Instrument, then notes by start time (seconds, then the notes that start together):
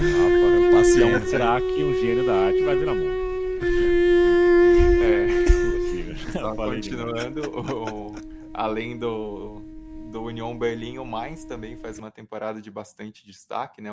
viola
0.00 F4
1.21 F#4
3.59 F4
5.99 D#4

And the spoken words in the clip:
Rafa, é, paciência. é um craque, um gênio da arte, vai virar monge. É. Só continuando, o, além do, do União Berlim, o Mainz também faz uma temporada de bastante destaque, né?